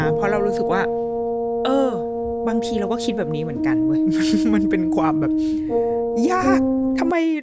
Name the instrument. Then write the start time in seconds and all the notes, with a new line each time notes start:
tuba
0.00 A#3
3.55 D#4
5.69 A#3
6.42 C4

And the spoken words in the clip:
เพราะเรารู้สึกว่าเออบางทีเราก็คิดแบบนี้เหมือนกันเว้ยมันเป็นความแบบยากทำไม